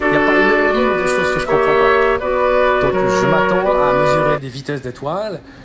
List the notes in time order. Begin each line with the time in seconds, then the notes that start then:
0.00 D4 F#4 A4 D5
0.73 B3 B4
1.45 A#3 G4 C#5 E5
2.19 B3 F#4 B4 D5
2.92 F#3 A#4 C#5
3.63 B3 B4 D5